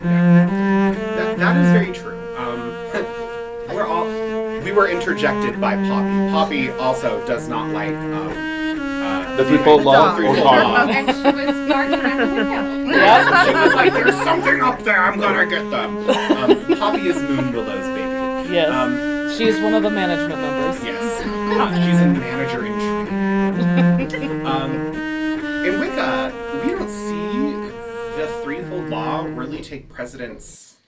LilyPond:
\new Staff \with { instrumentName = "cello" } { \time 4/4 \tempo 4 = 65 f8 g8 a8 f8 ais2 | a4 ais8 gis8 g4 ais4 | dis4 dis'8 cis'8 c'8 gis4. | cis'2 cis2 |
gis2 cis'4 c'4 | d'4 dis'8 d'8 c'8 ais8 gis8 f8 | ais8 gis8 g8 f8 dis4 dis'8 d'8 | c'8 ais8 gis4 ais4 dis4 | }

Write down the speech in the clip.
Yeah, that that is very true. Um, we're all we were interjected by Poppy. Poppy also does not like um, uh, The threefold The law dog. or karma. law. and she was barking at the window. Yeah. She was like, "There's something up there. I'm gonna get them." Um, Poppy is Moon Willow's baby. Yes. Um, she is one of the management members. yes, uh, she's a manager in training. Um, in Wicca, we don't see the threefold law really take precedence